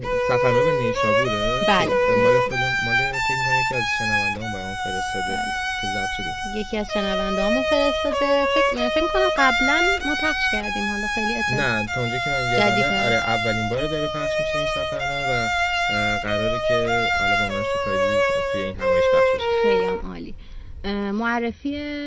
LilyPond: \new Staff \with { instrumentName = "violin" } { \time 4/4 \tempo 4 = 96 b'4. cis''8 dis''4 b'4 | g''4 a''4 gis''4 fis''4~ | fis''2. dis''4~ | dis''4 cis''4 dis''4 f''4 |
fis''4 gis''2 f''4~ | f''2 dis''2 | f''2 dis''4 f''4 | cis''2 c''4 ais'4 | }